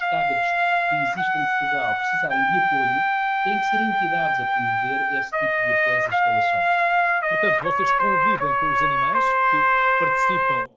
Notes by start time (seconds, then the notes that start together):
0.00 F5
1.16 F#5
2.29 G5
5.32 D#5
6.11 F5
7.22 D#5
7.63 C#5
7.99 C5
8.39 C#5
9.13 C5